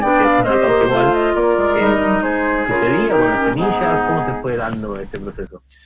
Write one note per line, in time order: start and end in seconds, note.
0.00 0.45 B3
0.00 0.46 D4
0.00 0.44 D5
0.00 0.24 G5
0.24 0.42 F5
0.42 0.67 C4
0.42 0.92 G4
0.42 1.33 C5
0.42 0.87 D#5
0.67 0.89 A#3
0.89 1.33 A3
0.89 1.80 F4
0.89 1.13 F5
1.13 1.35 D#5
1.34 1.57 A#3
1.34 2.23 A#4
1.34 1.79 D5
1.57 1.79 G#3
1.79 2.22 G3
1.79 2.69 D#4
1.79 2.22 D#5
2.22 2.67 G#3
2.22 3.11 G#4
2.22 2.66 C5
2.67 3.09 C#3
2.67 3.12 F4
2.67 3.57 A#4
3.09 3.53 D#3
3.09 3.33 D#4
3.09 3.55 G4
3.33 3.55 C#4
3.55 4.44 G#2
3.55 4.46 B3
3.55 4.46 D#4
3.55 4.47 G#4